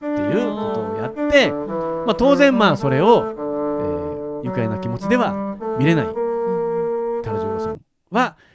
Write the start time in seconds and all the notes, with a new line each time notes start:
0.01 D4
0.55 A3
1.15 D4
1.39 D3
1.66 E3
2.20 F3
2.49 G3
2.78 A3
3.35 D3
4.43 F#3
5.00 G3
5.59 A3
6.13 A#3
7.24 A3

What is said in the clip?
ていうことをやって、うん。まあ、当然まあそれを、えー愉快な気持ちでは見れないうん唐十郎さんは、